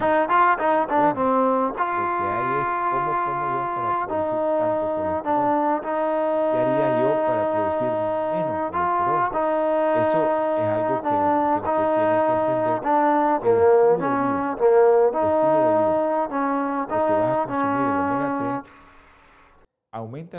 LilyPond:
\new Staff \with { instrumentName = "trombone" } { \time 4/4 \tempo 4 = 103 dis'8 f'8 dis'8 d'8 c'4 f'4~ | f'2. dis'4~ | dis'4 d'4 dis'2~ | dis'2. f'4 |
dis'2. d'4 | dis'2 d'4 ais4 | cis'4 ais4 dis'2 | cis'4 dis'4 cis'2 | }